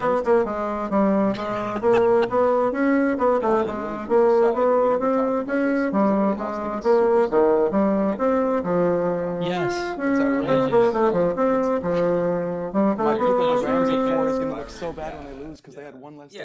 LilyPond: \new Staff \with { instrumentName = "bassoon" } { \time 4/4 \tempo 4 = 132 b8 ais8 gis4 g4 gis4 | ais4 b4 cis'4 b8 a8 | gis4 ais4 b4 c'4 | cis'4 g4 gis4 ais4 |
dis4 g4 c'4 f4~ | f4 f'4 cis'4 c'8 ais8 | a8 f8 c'4 f2 | g8 a8 b4 c'2 | }